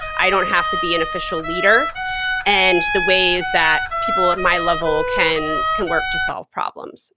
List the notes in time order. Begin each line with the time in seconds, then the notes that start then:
0.00 D#5
1.42 E5
1.95 F#5
2.45 G#5
3.40 F#5
3.90 E5
4.37 D#5
4.84 B4
5.34 D#5
5.86 F#5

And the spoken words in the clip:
I don't have to be an official leader and the ways that people at my level can can work to solve problems.